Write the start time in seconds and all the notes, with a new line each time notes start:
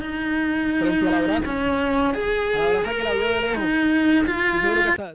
0.00 D#4
1.45 C#4
2.14 G#4
2.85 A#4
3.55 D#4
4.26 F4